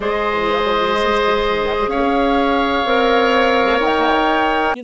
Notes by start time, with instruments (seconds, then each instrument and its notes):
0.00 bassoon G#3, clarinet G#4, oboe C5, flute D#5
1.87 bassoon C#4, oboe C#5, flute F5
2.84 bassoon C4, clarinet A#4
3.80 bassoon D#4, flute G5